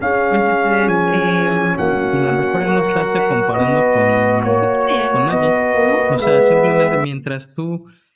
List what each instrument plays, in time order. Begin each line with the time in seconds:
0.00 trombone C#4, tuba C#4, horn G#4, trumpet F5
0.86 tuba F3, trumpet G#5
1.77 tuba A#3, horn F#4, trumpet F#5
2.64 tuba F#3, trombone F#4, horn A#4
3.52 tuba B3, horn B4, trumpet D#5
4.42 tuba A#3, horn C#5, trumpet C#5
5.29 tuba B3, horn B4, trumpet D#5
5.73 tuba A#3
6.18 tuba G#3, trombone B3, trumpet E5